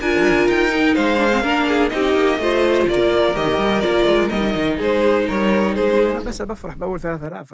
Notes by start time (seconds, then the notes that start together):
0.00 D4 F4 A#4 G#5
0.48 D#4 G5
0.70 D#4
0.95 G#3 C5 F5
1.17 D4
1.31 C4
1.42 A#3 D4 A#4
1.67 G#4
1.88 C4 D#4 G4 D#5
2.14 A#3
2.38 A3 F4 C5
2.87 A#3 A#4 D5
3.33 D#3 G4 D#5
3.57 G3
3.80 A#3 F4 D5
4.05 G#3
4.29 G3 D#4 D#5
4.55 D#3
4.76 G#3 G#4 C5
5.26 G3 A#4 C#5
5.75 G#3 G#4 C5